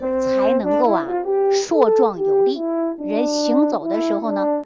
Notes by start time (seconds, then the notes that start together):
0.00 C4
0.63 D4
0.84 E4
1.07 F4
1.24 G4
1.71 A4
2.16 G4
2.54 E4
2.98 D4
3.80 E4
4.22 D4